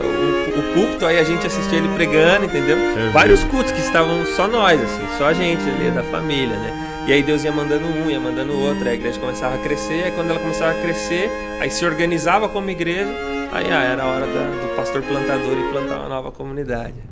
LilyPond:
<<
  \new Staff \with { instrumentName = "violin" } { \time 4/4 \tempo 4 = 120 cis''4 dis''4 f''4 dis''4~ | dis''4 f''4 g''4 gis''4 | g''4 f''2. | g''1~ |
g''4 ais''4 gis''2~ | gis''1~ | gis''2 f''4 dis''4 | f''8 dis''8 cis''4 gis''4 ais'8 c''16 cis''16 | }
  \new Staff \with { instrumentName = "violin" } { \time 4/4 gis'2 cis''2 | c''4 ais'2 c''4 | g'4 c''4 ais'2~ | ais'1~ |
ais'2 c''2~ | c''1~ | c''2 gis'4 fis'4 | f'2 gis'2 | }
  \new Staff \with { instrumentName = "viola" } { \time 4/4 f'4 dis'4 ais'2 | gis'8 g'8 f'4 dis'2~ | dis'2 d'8 c'8 d'4 | dis'1~ |
dis'1~ | dis'1~ | dis'2 cis'2 | c'4 ais4 dis'4 f'8 cis'8 | }
  \new Staff \with { instrumentName = "cello" } { \time 4/4 cis'4 c'4 ais8 gis8 g4 | gis4 d'4 dis'4 c'4 | ais4 gis4 ais8 gis8 g8 f8 | dis2. dis'4~ |
dis'4 g4 gis2~ | gis1~ | gis2 cis'2 | a4 ais4 c'4 cis'4 | }
>>